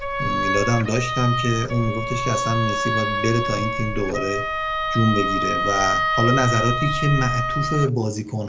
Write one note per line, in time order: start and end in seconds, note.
0.00 0.83 C#5
0.84 1.68 D#5
1.68 4.13 C#5
4.13 7.88 D#5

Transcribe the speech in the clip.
میلادم داشتم که اون میگفتش که اصلا مسی باید بره تا این تیم دوباره جون بگیره و حالا نظراتی که معطوف به بازیکن